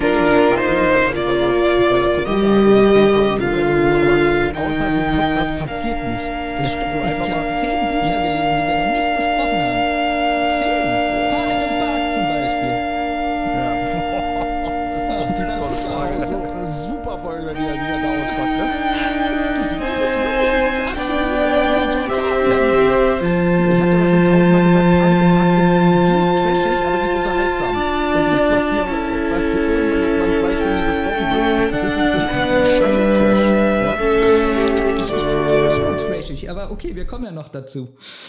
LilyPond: <<
  \new Staff \with { instrumentName = "violin" } { \time 4/4 \tempo 4 = 53 ais'8 c''8 d''4 dis''4 f''4 | g''4 f''2.~ | f''1~ | f''2.~ f''8 g''8~ |
g''4. gis''4 g''4 e''8~ | e''8 a''2.~ a''8~ | a''2. g''4 | fis''4 e''2 d''4 | }
  \new Staff \with { instrumentName = "violin" } { \time 4/4 f'4 ais'2.~ | ais'1~ | ais'1~ | ais'1~ |
ais'4. c''4 d''4 c''8~ | c''1~ | c''8 d''4 a'2~ a'8~ | a'8 b'4. a'8 g'8 fis'4 | }
  \new Staff \with { instrumentName = "viola" } { \time 4/4 d'8 dis'8 f'4 g'4 f'4 | dis'4 d'2.~ | d'1~ | d'2.~ d'8 dis'8~ |
dis'2~ dis'8 d'4 g'8~ | g'8 f'2.~ f'8~ | f'4. e'2 cis'8 | d'2 cis'4 a4 | }
  \new Staff \with { instrumentName = "cello" } { \time 4/4 ais2 g4 d4 | dis4 ais2.~ | ais1~ | ais2.~ ais8 dis'8~ |
dis'8 d'4 c'4 b4 c'8~ | c'8 f2. f'8~ | f'8 d'4 cis'2 a8 | d'8 b8 g4 a4 d4 | }
>>